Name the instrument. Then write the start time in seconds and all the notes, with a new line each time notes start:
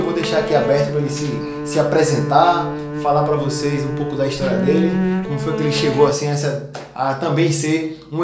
cello
0.00 A3
0.89 D3
4.40 F#3
5.24 A3